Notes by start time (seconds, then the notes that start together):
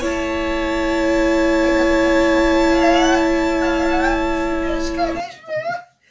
0.00 A3 E4 C#5 A5